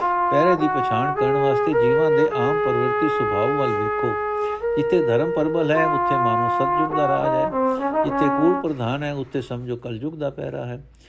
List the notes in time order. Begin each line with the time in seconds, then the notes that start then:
0.00 F4
0.59 F#4
1.16 G#4
1.72 A#4
2.30 G#4
4.60 A#4
5.74 F4
6.91 F#4
7.22 D#4
7.51 C4
7.78 C#4
7.92 D#4
8.07 C#4